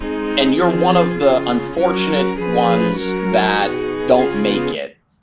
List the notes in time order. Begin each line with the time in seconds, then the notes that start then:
0.00 G#3 C4 D#4 G#4
0.58 F3 F4
1.17 C#3 C#4
1.76 F#3 F#4 A#4
2.35 F3 G#4 B4
2.92 F#3 F#4 A#4
3.55 B2 D#4 G#4
4.14 C#3 C#4 F4
4.45 B3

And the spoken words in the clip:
and you're one of the unfortunate ones that don't make it,